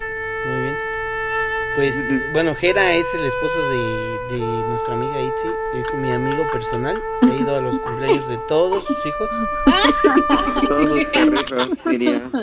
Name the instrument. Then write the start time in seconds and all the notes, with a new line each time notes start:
oboe
0.00 A4
2.65 B4
4.39 A4
8.84 D5